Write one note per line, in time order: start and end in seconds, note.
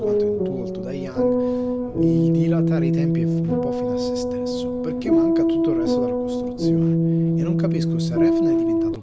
0.00 0.37 G#3
0.37 1.15 F#3
1.16 1.94 B3
1.95 3.48 E3
3.48 5.04 B3
5.07 5.84 E4
5.84 6.58 B3
6.58 8.14 E3
8.15 8.93 E4